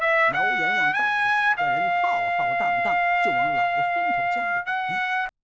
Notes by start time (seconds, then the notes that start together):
0.00 E5
0.33 F#5
0.93 G#5
1.57 F5
4.66 F#5